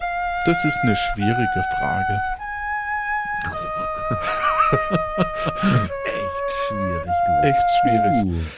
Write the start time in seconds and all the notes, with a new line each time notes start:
0.00 F5
1.19 F#5
2.38 G#5
3.51 D#5
5.87 C#5
7.05 F5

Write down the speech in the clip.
Das ist eine schwierige Frage. Echt schwierig, du. Echt schwierig. Uh.